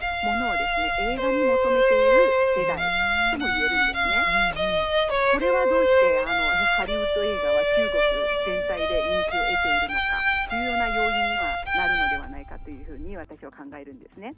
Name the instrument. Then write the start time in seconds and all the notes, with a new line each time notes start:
violin
0.00 F5
1.16 C5
2.77 F5
3.40 F#5
3.93 F5
4.55 D#5
5.09 C#5
5.40 C5
6.26 F5
6.87 D5
8.77 D#5
9.31 F5
9.88 G5
10.49 F5
11.65 G5